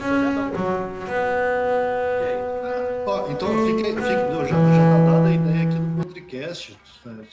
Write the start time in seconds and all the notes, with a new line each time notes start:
0.00 C#4
0.55 F#3
1.07 B3
3.44 A3
4.00 B3
4.50 E3